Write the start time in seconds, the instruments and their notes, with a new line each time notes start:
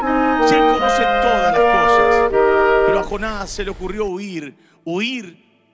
0.00 bassoon C4, clarinet D#4, oboe D#5, flute G#5
0.37 bassoon A#3, flute G5
0.77 bassoon G#3, clarinet C5, flute F5
1.52 bassoon A#3, clarinet A#4, oboe D5
1.92 clarinet G#4
2.29 bassoon D#3, clarinet G4, oboe A#4, flute D#5